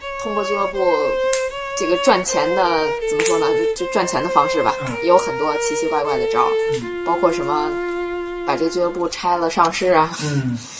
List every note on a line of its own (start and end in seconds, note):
0.00 0.73 C#5
0.73 1.49 C5
1.49 2.25 C#5
2.27 2.63 C5
2.63 3.00 A#4
3.00 3.76 A4
3.77 4.90 C5
4.90 6.04 A#4
6.04 6.80 A4
6.81 9.09 F4